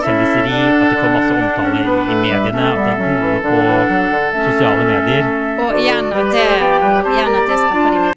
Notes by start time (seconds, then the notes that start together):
0.00 C#4 E4 A4 E5
0.46 D4 F#5
0.92 D3
1.38 D4
1.61 C#4
1.83 B3 B4
2.06 A3
2.28 G3 E5
2.50 A3 C#4 A4
2.74 G3 B3
2.97 F#3 C#4
3.19 E3
3.41 D3 D4 F#5
3.65 E3
3.89 F#3
4.10 D3
4.31 A3 C#4 E5
5.67 D3 F#4 D5
6.12 G3 G4 B4
6.35 A3 C5
6.57 B3 D5 G5
6.80 G3 B4
7.03 C4 C5 A5
7.24 A#3 D5 A#5
7.46 C4 A5
7.70 D4 F4
7.94 C5